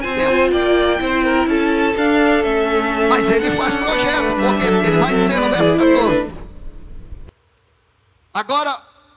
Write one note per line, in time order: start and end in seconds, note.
0.00 0.52 C4
0.00 0.14 F4
0.00 0.50 C5
0.00 0.48 G#5
0.15 0.27 D#4
0.28 0.98 F4
0.52 1.00 A#3
0.52 1.00 D5
0.52 1.48 G5
0.98 1.47 C4
0.98 1.94 E4
0.98 1.24 C5
1.24 1.48 A#4
1.47 1.95 C#4
1.47 3.87 A4
1.47 1.97 A5
1.96 2.43 D4
1.96 2.44 D4
1.96 2.43 F5
2.43 3.39 A3
2.43 3.40 C#4
2.43 3.38 E5
3.38 5.08 D4
3.38 3.61 D4
3.38 4.34 F#5
3.61 3.85 C#4
3.87 4.14 B3
3.87 4.59 B4
4.16 4.36 A3
4.36 4.60 G3
4.36 5.34 E5
4.61 4.84 F#3
4.61 4.84 A4
4.84 5.07 E3
4.84 5.08 G#4
5.07 5.31 F#3
5.07 5.32 C4
5.07 5.31 A4
5.31 5.55 G#3
5.31 5.56 B3
5.31 5.55 B4
5.31 5.79 D5
5.55 5.79 E3
5.55 6.05 E4
5.55 5.79 G#4
5.79 6.28 A3
5.79 6.27 E4
5.79 6.03 C5
6.04 6.29 D4
6.04 6.29 B4